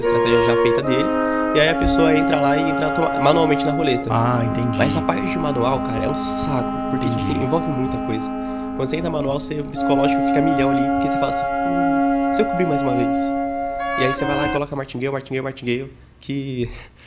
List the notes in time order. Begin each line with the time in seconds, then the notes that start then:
0.00 A#3 F4 A#4 C#5
0.80 C4 D#4 G#4 D#5
1.61 C#4 F5
2.42 C#3
4.05 G#3 C4 D#5
9.73 C#4 F5
13.78 C#5
14.17 D#4 C5 F#5